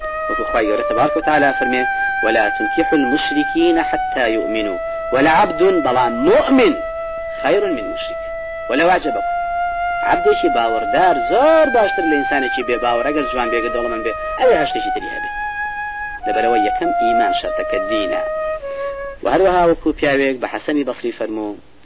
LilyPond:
\new Staff \with { instrumentName = "flute" } { \time 4/4 \tempo 4 = 100 dis''4 d''4 g''2~ | g''2 fis''4 e''4~ | e''1~ | e''2. f''4~ |
f''2. g''4~ | g''4 dis''2. | f''8 fis''8 gis''2 fis''4 | f''4 dis''2 cis''4 | }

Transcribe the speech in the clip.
وكو خواهي قولة تبارك وتعالى فرمي ولا تنكحوا المشركين حتى يؤمنوا. ولا عبد ضلان مؤمن خير من مشرك. ولو أعجبكم عبدێکی باوەڕدار زۆر باشتر لە ئینسانێکی بێ باوەڕ ئەگەر جوان بێگە دەوڵە من ئەوێ هەشتێکی تری هەبێ لەبەرەوە یەکەم ئیمان شەرتەکە دینە وهروها وكو بياويك بحسن بصري فرمو